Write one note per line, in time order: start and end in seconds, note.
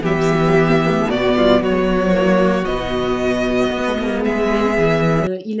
0.00 1.05 E3
0.00 2.12 B3
0.00 1.07 G4
0.00 1.10 E5
1.08 1.60 B2
1.08 1.35 F#4
1.08 1.62 D5
1.36 1.61 F4
1.60 2.65 F#3
1.60 4.24 F#4
1.60 2.64 C#5
2.12 2.64 A#3
2.64 3.70 B2
2.64 5.27 B3
2.64 4.22 D#5
3.70 3.96 B3
3.98 4.25 A#3
4.24 4.77 G#3
4.24 5.27 G#4
4.24 5.27 E5
4.77 5.27 E3